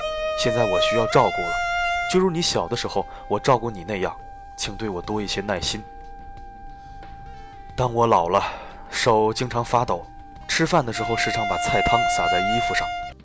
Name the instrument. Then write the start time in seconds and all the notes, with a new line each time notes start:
violin
0.00 D#5
1.09 F5
2.18 G5
10.93 F5